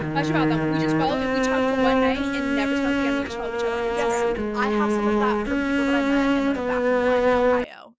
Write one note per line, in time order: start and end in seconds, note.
0.00 1.08 D#3
1.08 2.15 C4
2.15 3.24 C#4
3.26 4.35 A#3
4.36 5.45 G#3
5.45 6.55 C#4
6.55 7.64 B3